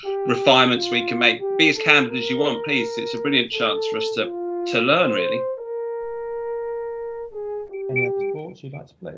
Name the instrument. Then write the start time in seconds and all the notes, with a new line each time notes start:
horn
0.03 G4
0.74 F4
1.39 G4
1.74 A4
2.08 A#4
3.51 A4
4.20 F4
4.88 C5
5.57 A#4
7.32 G#4
7.69 G4